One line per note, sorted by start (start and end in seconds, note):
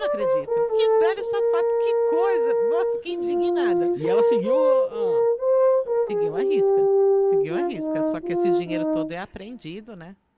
0.00 0.19 D5
0.19 0.43 C5
0.47 0.69 A#4
0.69 1.15 A4
1.18 3.05 A#4
3.06 4.00 F4
4.00 4.42 A#4
4.42 4.89 C5
4.91 5.38 A#4
5.38 5.85 C5
5.86 6.07 A#4
6.07 6.30 G#4
6.33 7.49 G4
7.49 7.72 F4
7.73 8.20 D#4
8.22 8.66 F4
8.66 9.13 D#4